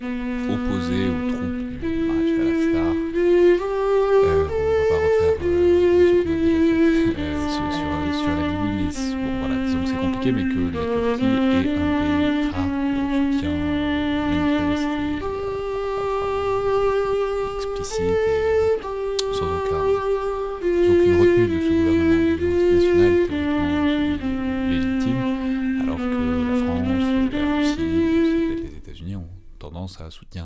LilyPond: \new Staff \with { instrumentName = "viola" } { \time 4/4 \tempo 4 = 67 b2 e'4. f'8 | g'4 a'4 f'4 e'4 | d'2 c'2 | ais8 c'8 d'4 cis'4 d'4~ |
d'4 g'2. | a'4 g'2 f'4 | e'4 f'4 d'4 c'4~ | c'4 b4 c'8 d'8 e'4 | }